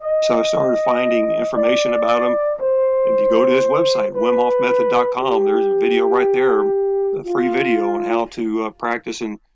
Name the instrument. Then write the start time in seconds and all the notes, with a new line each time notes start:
horn
0.00 D#5
1.55 D5
2.59 C5
4.14 B4
5.18 G4
7.24 F4